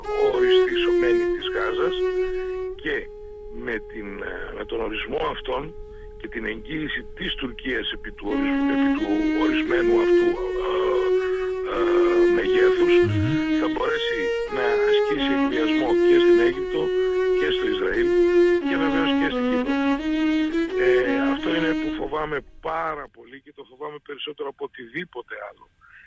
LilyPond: \new Staff \with { instrumentName = "viola" } { \time 4/4 \tempo 4 = 87 gis'8 fis'8 f'4 fis'2 | gis'1~ | gis'1 | cis'4 dis'4 f'4 fis'4~ |
fis'4 f'4 fis'8 f'8 dis'4 | ais'4 gis'4 cis'8 dis'8 f'4 | fis'2 f'4 cis'4 | b8 cis'8 dis'8. e'16 fis'8 cis'8 dis'4 | }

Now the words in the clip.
οριστή σωμένη της Γάζας και με, την, ε, με τον ορισμό αυτών και την εγγύηση της Τουρκίας επί του, επί του ορισμένου αυτού ε, ε, μεγεθους θα μπορέσει να ασκήσει εκβιασμό και στην Αίγυπτο και στο Ισραήλ και βεβαίως και στην Κύπρο. Ε, αυτό είναι που φοβάμαι πάρα πολύ και το φοβάμαι περισσότερο από οτιδήποτε άλλο.